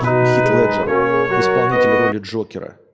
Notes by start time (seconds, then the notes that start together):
0.00 B2 D#4 F#4 B4
0.43 G#3 G#4
0.86 A#3 C#4 F#4 C#5
1.10 G#4
1.28 F#3 F#4 A#4
1.69 B3 B4 D#5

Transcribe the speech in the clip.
Хит Леджер– исполнитель роли Джокера.